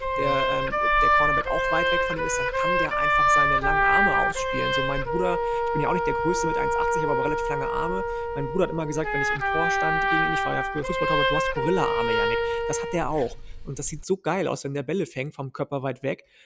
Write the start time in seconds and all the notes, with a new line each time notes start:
0.00 C5
0.71 D5
1.45 C5
2.16 B4
2.51 C5
2.89 D5
3.61 G4
4.34 C5
5.05 A#4
9.03 G#4
9.39 G4
10.82 C5
11.55 A#4